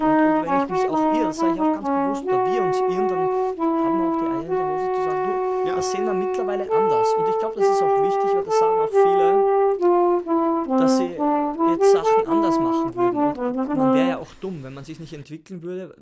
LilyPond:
\new Staff \with { instrumentName = "saxophone" } { \time 4/4 \tempo 4 = 135 dis'4 cis'8 fis'8 dis'4 e'8 dis'8 | cis'4 fis'2. | e'2 fis'2~ | fis'2. a'4~ |
a'4 g'2 a'4 | g'2 f'4 e'4 | c'4 d'4 e'8 g'8 a'8 e'8~ | e'4 f'8 d'8 b8 c'16 d'16 c'4 | }